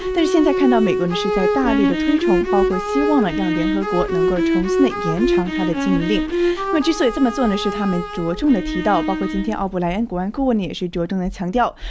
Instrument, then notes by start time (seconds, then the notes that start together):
viola
0.00 F#4
1.10 G#4
1.64 C#4
1.91 D#4
2.20 F4
2.44 F#4
2.70 G#4
3.27 D#4
3.82 G#4
4.08 F#4
4.36 E4
4.63 F#4
4.90 G#4
5.18 F4
5.46 D#4
5.72 C#4
6.00 D#4
6.30 F4
6.56 G4
6.80 G#4
8.48 D#4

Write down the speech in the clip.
但是现在看到美国呢是在大力的推崇，包括希望呢让联合国能够重新的延长它的禁运令。那么之所以这么做呢，是他们着重的提到，包括今天奥布莱恩国安顾问呢也是着重的强调，